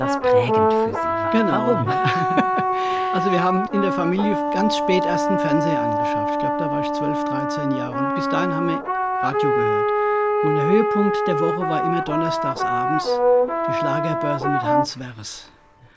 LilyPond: \new Staff \with { instrumentName = "trombone" } { \time 4/4 \tempo 4 = 129 cis'8 b8 a4 e'2 | fis'1 | cis'4 d'2.~ | d'1~ |
d'4 cis'2 fis'4 | gis'1~ | gis'4 fis'4 e'4 fis'4 | b4 e'2 fis'8 d'8 | }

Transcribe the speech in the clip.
das prägend für Sie war. Genau. Warum? Also wir haben in der Familie ganz spät erst einen Fernseher angeschafft. Ich glaube, da war ich 12, 13 Jahre. Und bis dahin haben wir Radio gehört. Und der Höhepunkt der Woche war immer donnerstags abends die Schlagerbörse mit Hans Wers.